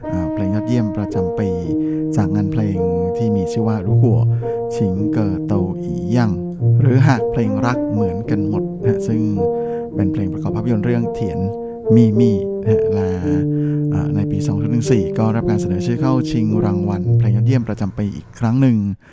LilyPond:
\new Staff \with { instrumentName = "tuba" } { \time 4/4 \tempo 4 = 109 dis'2 ais4 dis4~ | dis4 ais2 ais,4 | ais4 dis4 f2 | ais,4 ais8 c'8 d'8 ais8 dis8 f8 |
g8 dis8 ais4 dis4 f4 | ais4. a8 g4 a4 | d2. g4 | f4 dis4 f4 ais,4 | }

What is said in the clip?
เพลงยอดเยี่ยมประจำปีจากงานเพลงที่มีชื่อว่ารู้กัวชิงเกอโตอียั่งหรือหากเพลงรักเหมือนกันหมดนะซึ่งเป็นเพลงประกอบภาพยนตร์เรื่องเถียนมีมีนะและในปี 2014 ก็รับการเสนอชื่อเข้าชิงรางวัล เพลงยอดเยี่ยมประจำปีอีกครั้งหนึ่ง